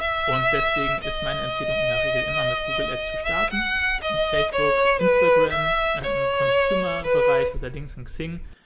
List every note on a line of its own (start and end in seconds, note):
0.00 1.00 E5
1.01 3.25 D#5
3.25 3.50 E5
3.50 4.00 F#5
4.01 4.51 D#5
4.52 4.99 C#5
4.99 5.49 B4
5.50 6.00 E5
6.02 7.02 C#5
7.03 7.53 B4